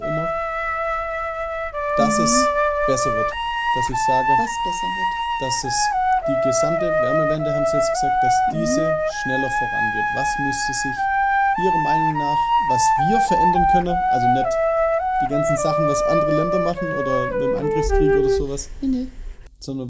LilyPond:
\new Staff \with { instrumentName = "flute" } { \time 4/4 \tempo 4 = 104 e''2. d''4~ | d''4.~ d''16 ais''4 a''4 ais''16~ | ais''4.~ ais''16 gis''8 fis''8 e''4 dis''16~ | dis''8. e''4 fis''4 dis''4 gis''16~ |
gis''2. g''4 | a''4 ais''4 a''8 g''8 a''8 g''8 | fis''4 e''4 fis''8 e''8 d''4~ | d''4 cis''4 b'8 a'8 g'4 | }